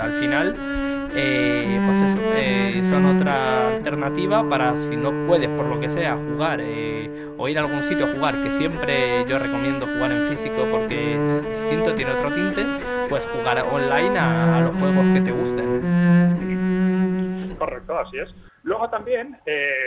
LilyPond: \new Staff \with { instrumentName = "cello" } { \time 4/4 \tempo 4 = 110 d'4 cis'4 d'4 g4 | a8 g8 fis4 a4 d4~ | d1~ | d2 d'4 cis'4 |
b4 cis'4 d'4 a4 | d4 a4 b8 d'8 cis'8 b8 | ais4 b4 e4 fis4 | b,4 f4 fis2 | }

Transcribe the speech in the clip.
Al final, eh, pues eso, eh, son otra alternativa para si no puedes, por lo que sea, jugar eh, o ir a algún sitio a jugar, que siempre yo recomiendo jugar en físico porque es distinto, tiene otro tinte, pues jugar online a, los juegos que te gusten. Correcto, así es. Luego también,